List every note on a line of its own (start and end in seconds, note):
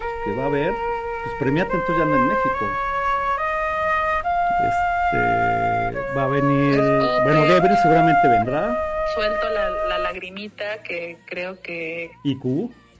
0.00 1.69 A#4
1.69 2.53 C5
2.53 3.37 C#5
3.37 4.22 D#5
4.23 5.92 F5
5.93 6.75 C#5
6.75 7.59 D#5
7.59 8.44 F5
8.44 10.13 D#5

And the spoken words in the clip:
que va a haber. Pues Premiata entonces ya anda en México. Este va a venir, Pues, oh, bueno, pues. Gabriel seguramente vendrá. Suelto la, la lagrimita que creo que, IQ,